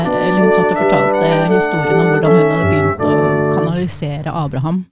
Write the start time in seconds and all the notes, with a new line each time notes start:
0.00 B3 D4 F#4 D5
0.39 A3
0.75 G3 B4 E5
1.13 F#5
1.31 G5
1.47 A3 A4 F#5
1.88 G3
2.22 A3 C#4 E5
2.59 G2 G4
2.96 D3 A3 F#4 D5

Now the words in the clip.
eller hun satt og fortalte historien om hvordan hun hadde begynt å kanalisere Abraham.